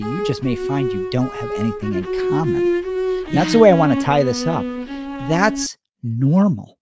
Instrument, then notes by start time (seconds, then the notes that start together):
viola
0.01 G#4
0.43 F#4
1.20 G#4
1.82 F#4
1.91 F4
2.04 F#4
2.43 F4
2.83 F#4
3.26 D#4
3.66 C#4
4.05 B3
4.87 C#4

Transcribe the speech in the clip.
You just may find you don't have anything in common. And That's the way I want to tie this up. That's normal.